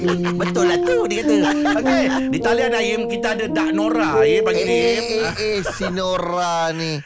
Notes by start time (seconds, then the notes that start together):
0.00 F3
0.56 F4
1.22 D4
1.82 C4
2.40 A#3
3.48 D#4
4.12 A3
4.66 A#3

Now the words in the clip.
Betul lah tu dia kata. Okey Di talian Aim Kita ada Dak Nora ya pagi Eh ni eh eh, eh Si Nora ni.